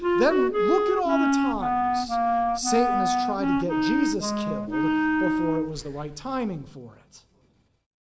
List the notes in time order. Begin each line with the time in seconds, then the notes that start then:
0.00 F4
0.26 F#4
0.50 G#4
1.04 C#4
1.57 B3
2.07 A#3
2.62 B3
3.37 C#4
3.66 D#4
4.16 G#3
4.67 D#4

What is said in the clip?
Then look at all the times Satan has tried to get Jesus killed before it was the right timing for it.